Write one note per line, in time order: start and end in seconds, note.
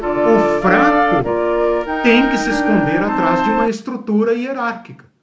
0.00 0.64 D3
0.00 0.61 F4
0.00 0.61 A4
0.00 0.61 D5
0.61 1.23 D4
0.61 1.24 A4
0.61 1.22 D5
0.61 1.22 F5
1.23 1.84 A#3
1.23 1.85 F4
1.23 3.06 A#4
1.23 1.85 D5
1.85 3.68 D#4
1.85 2.48 D#4
1.85 3.06 G5
2.48 3.07 D4
3.06 3.68 C4
3.06 3.68 C5
3.06 3.67 A5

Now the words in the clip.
O fraco tem que se esconder atrás de uma estrutura hierárquica.